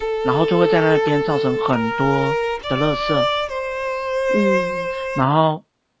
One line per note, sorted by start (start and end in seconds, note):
0.00 1.72 A4
1.72 2.59 A#4
2.63 3.48 D5
3.48 5.22 C5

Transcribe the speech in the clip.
然后就会在那边造成很多的垃圾。嗯，然后